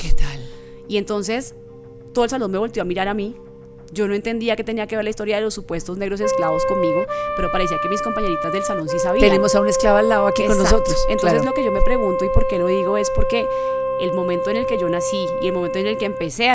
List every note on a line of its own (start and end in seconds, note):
0.00 6.18 A#4
6.20 7.07 C5
7.07 8.83 D5
8.86 16.32 C5